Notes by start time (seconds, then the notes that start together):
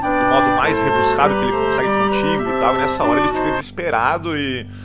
0.00 B3 D4 D5 G5
0.62 A3 E4 C5 A5
0.90 F#4
1.18 G3 G4 B4 A#5
1.51 A3 C5
1.82 G3 D5
2.11 B4
2.38 E5
2.44 C4 A5
2.98 D4 F#4 D5
3.32 D#4 C5